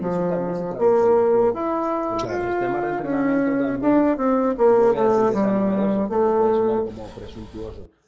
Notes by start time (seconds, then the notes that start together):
0.00 F3
0.78 A#3
1.53 E4
2.27 F4
3.02 C#4
3.81 D4
4.17 C4
4.57 A#3
4.94 A3
5.33 G3
6.09 A3